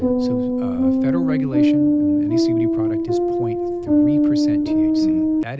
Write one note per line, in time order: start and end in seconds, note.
0.00 0.78 B3
0.78 1.51 C4
1.51 2.29 D4
2.29 3.07 E4
3.07 3.85 F4
3.86 4.64 D4
4.65 5.43 D#4